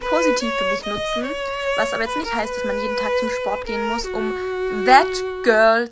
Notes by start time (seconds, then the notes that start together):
0.01 B4
0.40 C#5
0.82 D#5
1.22 C#5
2.04 B4
2.23 A#4
2.43 B4
3.65 A#4
4.03 F#4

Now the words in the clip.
positiv für mich nutzen. Was aber jetzt nicht heißt, dass man jeden Tag zum Sport gehen muss, um That Girl